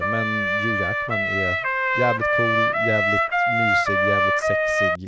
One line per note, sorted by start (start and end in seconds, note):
0.00 1.09 D5
1.09 1.63 E5
1.63 2.18 C5
2.20 2.73 D5
2.73 3.28 E5
3.31 3.85 F5
3.85 4.40 D5
4.41 4.95 D#5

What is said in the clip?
Mm. Men Hugh Jackman är jävligt cool, jävligt mysig, jävligt sexig.